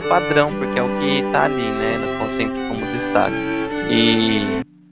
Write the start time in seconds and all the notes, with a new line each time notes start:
0.00 D3 A4 D5 F#5
0.45 G3 D4 G4 B4
1.37 C4 E5
2.56 F#5
2.76 B3 D4 G5
3.23 C#4 E4 A4
3.68 D4 F#5
4.17 A3 C4